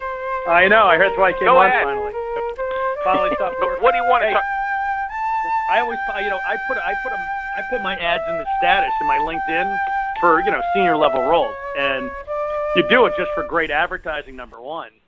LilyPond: \new Staff \with { instrumentName = "flute" } { \time 4/4 \tempo 4 = 142 c''2 ais'4 c''8 ais'8 | gis'4 ais'4 c''4 d''4 | c''4 f''4 g''2 | a''2 g''2~ |
g''2. e''4 | g''4 a''4 g''2 | a''8 g''8 f''4 e''4 cis''4~ | cis''4 d''2. | }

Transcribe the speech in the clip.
I know. I heard that's why I came Go on ahead. finally. Finally stopped But working. what do you want to Hey. talk? I always, you know, I put I put 'em- I put my ads in the status in my LinkedIn for you know senior level roles, and you do it just for great advertising. Number one,